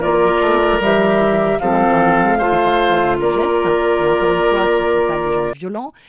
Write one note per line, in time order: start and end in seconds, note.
0.00 0.40 A#3
0.00 0.79 F4
0.00 1.58 A#4
0.00 0.80 D5
0.40 0.79 A3
0.79 1.58 G3
0.79 1.60 G4
0.79 1.59 E5
1.59 2.39 F3
1.59 2.39 C4
1.59 2.37 A4
1.59 3.16 F5
2.37 3.19 A3
2.37 5.53 F4
2.37 3.16 C5
3.19 5.53 A#3
3.19 5.53 A#4
3.19 5.53 D5